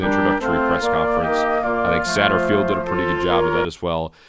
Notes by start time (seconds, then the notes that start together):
0.00 G3 D4 G4 A#4
0.39 A3 C4 F4 C5
0.80 A#3 D5
1.20 D#3 G4 D#5
1.62 A#2 F4 D5
2.04 F3 A3 C5
2.84 F4 A4
3.27 A#3 A#4 C#5